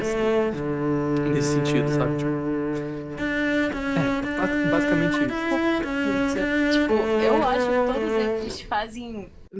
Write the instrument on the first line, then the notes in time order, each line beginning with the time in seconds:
cello
0.00 A3
0.52 D3
3.18 D4
3.72 C#4
4.23 D4
5.29 E4
5.83 C#4
6.38 D4
6.89 A3
7.43 B3
7.93 A3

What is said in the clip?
assim, nesse sentido, sabe? Tipo, é, ba- basicamente isso. assim. Isso. Tipo, eu acho que todos eles fazem.